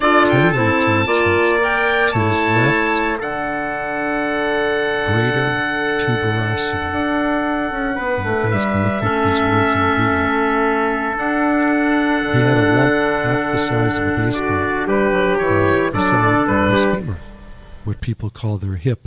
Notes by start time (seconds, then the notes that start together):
0.00 D4 F4 A4 D5
0.29 G5
0.51 C4 E4 A5
1.05 A#3 F4 D5
1.61 A#4 G5
2.11 A3 E4 C#5 A5
3.17 D3 D4 A4 F#5
6.91 D4
7.71 C#4
7.95 B3 B4
8.23 A3
8.50 G3 E5
9.00 A3 C#4 A4
11.15 D4 F#5
12.22 D3
14.33 F#4 D5
14.86 G3 G4 B4
15.11 F#3
15.38 E3 E4 C#5
15.92 F#3 D4 A4 D5
16.19 D3
16.46 G3 B4
16.71 G4